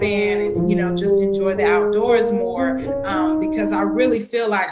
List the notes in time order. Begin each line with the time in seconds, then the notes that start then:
0.00 G#3
0.55 F3
1.04 G3
1.55 G#3
2.05 A#3
2.56 C4
2.85 C#4
3.10 D#4